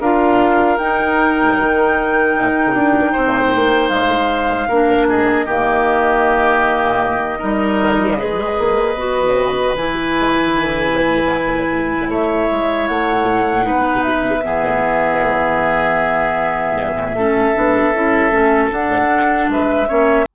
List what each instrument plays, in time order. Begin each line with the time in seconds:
0.00 bassoon D4, clarinet F4, oboe A#4, flute F5
0.78 clarinet D#4, bassoon D#4, flute G5
1.58 bassoon D#3
2.34 bassoon D#4
2.73 bassoon D4
3.12 bassoon C4, oboe C5
3.55 bassoon A#3
3.88 bassoon G#3, flute F5
4.68 bassoon A#3, clarinet D4, oboe A#4
5.08 oboe G#4, flute D#5
5.45 bassoon D#3, clarinet A#3, oboe G4
7.38 bassoon G3, clarinet D#4, oboe A#4
8.17 bassoon G#3, clarinet G#4, oboe B4
8.58 bassoon A#3
8.94 bassoon B3, clarinet F#4
9.75 bassoon E3, clarinet E4, flute G#5
12.08 bassoon A3, oboe C#5, flute E5
12.51 bassoon G#3
12.87 bassoon A3, flute F#5
13.62 bassoon B3, clarinet D#4, oboe B4
14.02 flute E5
14.43 bassoon E3, clarinet B3, oboe G#4
17.14 bassoon A3, clarinet C#4, oboe A4
17.54 bassoon B3, clarinet D4
17.93 bassoon C#4, clarinet E4
18.31 bassoon A3, clarinet C#4
18.70 clarinet D4, bassoon D4, flute F#5
19.48 bassoon G#3, oboe B4, flute E5
19.87 bassoon A#3, clarinet C#4, oboe C#5